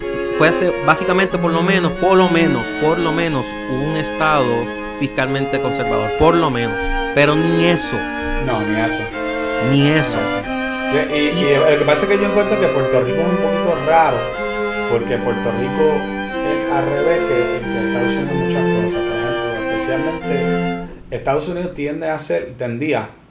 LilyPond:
<<
  \new Staff \with { instrumentName = "violin" } { \time 4/4 \tempo 4 = 92 cis''2. fis''4~ | fis''4 gis''2. | f''2 g''4 gis''4~ | gis''4 g''4 f''4 g''8 f''8 |
g''4 d''4 dis''2 | d''4 dis''4 f''4 g''4~ | g''2 f''4 g''4 | a''4 g''2 f''4 | }
  \new Staff \with { instrumentName = "violin" } { \time 4/4 gis'4 ais'8 c''8 cis''2~ | cis''4 c''2. | gis'2 ais'4 gis'4 | ais'2 c''4 dis''8 d''8 |
dis''4 d''4. b'8 c''4 | b'4 c''2 b'4~ | b'4 c''2 ais'4 | a'4 d''4 c''8 ais'8 a'4 | }
  \new Staff \with { instrumentName = "viola" } { \time 4/4 f'4. fis'8 gis'4 fis'8 e'8 | dis'8 cis'8 dis'2. | cis'2. dis'4 | ais4 dis'2 d'4 |
c'4 g'2.~ | g'2 gis'4 d'4~ | d'4 e'4 f'4 e'4 | f'2 e'4 c'4 | }
  \new Staff \with { instrumentName = "cello" } { \time 4/4 cis'8 c'8 ais4 f4 fis4 | a4 gis2. | cis4 cis'8 c'8 ais4 c'4 | d'4 dis'4 a4 b4 |
c'4 b4 c'4 c4 | g4 c'8 ais8 gis4 g4~ | g4 c'8 b8 a4 g4 | f4 ais4 c'4 f4 | }
>>